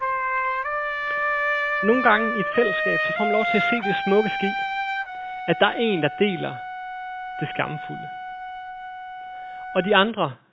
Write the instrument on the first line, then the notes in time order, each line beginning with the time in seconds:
trumpet
0.00 C5
0.63 D5
2.53 D#5
3.16 F5
3.81 G5
5.05 F#5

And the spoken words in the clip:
Nogle gange i et fællesskab, så får man lov til at se det smukke ske. At der er en, der deler det skamfulde. Og de andre,